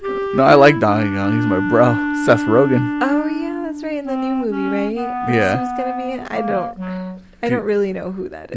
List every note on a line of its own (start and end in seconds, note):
0.00 0.44 G4
0.44 0.84 E4
0.84 4.00 D4
4.02 4.47 C4
4.47 4.92 C#4
4.93 6.28 B3
6.31 6.74 A#3
6.74 7.19 F#3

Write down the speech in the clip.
No, I like Donkey Kong. He's my bro. Seth Rogen. Oh yeah, that's right in the new movie, right? That's Yeah. who's gonna be in? I don't. I don't really know who that is.